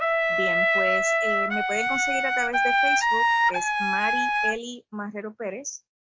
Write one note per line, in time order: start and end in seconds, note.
0.00 1.50 E5
1.50 2.51 F#5
2.52 3.01 G5
3.01 3.51 A#5
3.53 4.54 G#5